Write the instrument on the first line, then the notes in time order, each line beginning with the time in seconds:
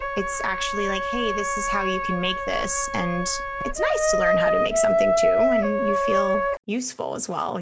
flute
0.00 C#5
3.75 D#5
4.69 E5
5.62 C#5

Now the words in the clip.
It's actually like, hey, this is how you can make this. And it's nice to learn how to make something too. And you feel useful as well.